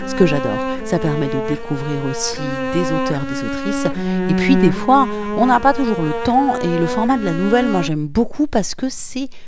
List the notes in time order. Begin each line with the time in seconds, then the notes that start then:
0.00 C4
0.79 A3
1.56 A#3
2.36 C4
3.15 C#4
3.94 F#3
4.73 G#3
5.56 A#3
6.30 B3
7.12 C#4